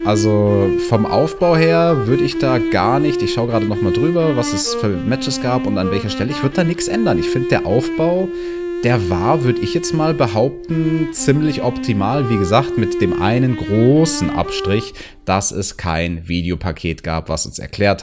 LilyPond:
\new Staff \with { instrumentName = "viola" } { \time 4/4 \tempo 4 = 129 e'4 f'4 g'4 gis'4 | g'8 f'8 e'4 f'4. e'8 | f'4 d'4 ais8 c'4.~ | c'8 ais8 c'8 d'8 e'8 f'4.~ |
f'8 e'4 f'2~ f'8~ | f'2. e'4 | c'2 g'4 f'4~ | f'4 dis'4 d'4 g'4 | }